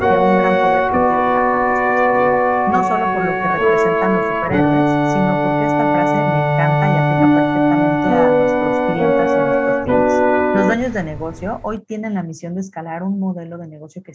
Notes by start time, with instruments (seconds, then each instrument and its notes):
0.00 tuba A#3, trombone F#4, horn C#5, trumpet F#5
0.92 tuba B3, horn B4, trumpet D5
2.69 tuba F#3, horn A4, trumpet C#5
3.58 tuba A3, trombone E4
4.50 tuba D3, trombone D4, trumpet F#5
7.17 tuba D4
8.07 tuba B3, horn B4
8.95 tuba A#3, trombone C#4, horn C#5
9.86 tuba B3, trombone D4, horn F#4, trumpet B4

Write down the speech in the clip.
que un gran poder conlleva una gran responsabilidad, no solo por lo que representan los superhéroes, sino porque esta frase me encanta y aplica perfectamente a nuestros clientes y a nuestros clientes. Los dueños de negocio hoy tienen la misión de escalar un modelo de negocio que